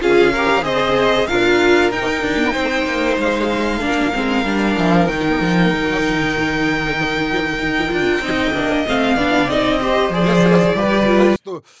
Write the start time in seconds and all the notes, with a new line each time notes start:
0.00 C#4 F4 G#4 F5
0.32 G4 A#4
0.61 C4 G#4 C5 D#5
1.27 D4 F4 A#4 F5
1.91 D#4 G5
2.21 D4
2.52 C4 C5
2.85 A#3
3.18 G#3 F5
3.80 A#3 D4 A#4
4.12 G#3 C4
4.44 G3 D4
4.77 F3
5.06 D#3 D#4 G5
5.40 F3
5.71 D#3
7.58 D#4
7.89 D4 F4
8.20 C4 D#4 D#5
8.54 A#3 D4
8.87 A3 C4 F5
9.16 B3 D4 D5
9.47 C4 D#4 D#5
9.80 G4 C5
10.09 F3 G#4 D5
10.74 G3 G4 B4
11.05 F4